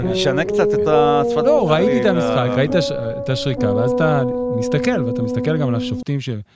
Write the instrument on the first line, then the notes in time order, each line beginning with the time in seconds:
tuba
0.01 F#3
0.46 G#3
0.89 A#3
1.77 B3
2.69 C#4
3.57 B3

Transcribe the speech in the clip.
אני אשנה קצת את השפת... לא, ראיתי את המשחק, ראית הש- את השריקה, ואז אתה מסתכל, ואתה מסתכל גם על השופטים ש...